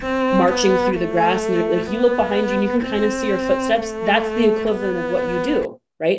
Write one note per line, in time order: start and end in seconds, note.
0.01 0.48 C4
0.48 0.94 B3
0.94 1.86 A3
1.86 2.80 B3
2.82 3.75 C4
3.75 4.67 A3
4.67 5.61 B3